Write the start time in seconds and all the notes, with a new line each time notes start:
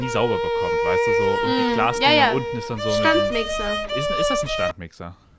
0.00 A#4
2.77 D5
3.31 D#5
3.88 D5
4.45 D#5